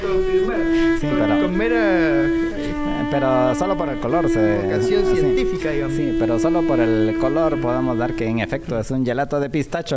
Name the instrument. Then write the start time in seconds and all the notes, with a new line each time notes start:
viola
0.00 F#4
0.53 E4
1.01 D4
1.52 E4
2.54 D4
4.09 E4
4.59 F#4
5.60 E4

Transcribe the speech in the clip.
confirmar. Sí, con, pero... Con mera eh, pero solo por el color se... Vocación científica, digamos. Sí, pero solo por el color podemos dar que en efecto es un gelato de pistacho